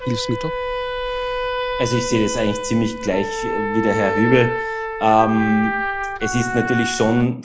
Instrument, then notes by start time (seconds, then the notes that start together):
oboe
0.00 B4
3.11 A4
5.17 G4
6.19 F#4